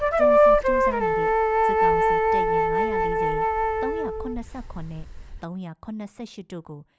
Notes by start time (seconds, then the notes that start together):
0.00 D5
0.11 E5
0.19 D5
0.63 C5
0.91 A#4
1.00 A4